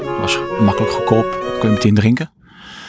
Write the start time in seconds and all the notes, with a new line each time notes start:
0.00 C#3 F4 G#4 C#5
0.47 F#3 F#4 A#4
0.69 G#3 B4
0.94 A#3 C#5
1.17 F#3
1.40 B3 D#5
1.66 D#5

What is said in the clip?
Dat was makkelijk goedkoop. Dan kun je meteen drinken.